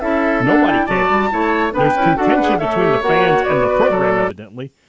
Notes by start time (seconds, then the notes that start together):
0.00 C#4 E4 A4 E5
0.43 D4 F#5
0.66 E4 G5
0.85 F#3 F#4 D5 A5
1.09 G3
1.30 A3 E4 C#5
1.71 B3 D4 B4 G5
1.94 C#4 E4
2.15 D4 F#4 A4 F#5
2.36 G#4 B4
2.58 A3 A4 C#5 E5
2.78 G4
3.01 A#3 F#4 F#5
3.44 B3 D5
3.68 B4
3.89 F#3 A4